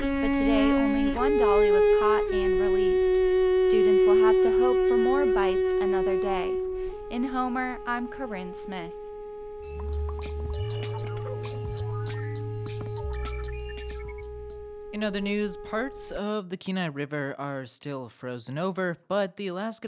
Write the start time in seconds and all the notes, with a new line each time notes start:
0.00 C#4
1.16 G#4
2.28 F#4
6.89 G#4